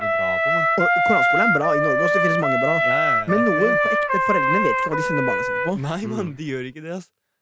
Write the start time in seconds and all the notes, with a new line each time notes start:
0.00 E5
0.78 F5
1.62 D5
2.42 E5
3.28 D5
4.08 C5
4.91 B4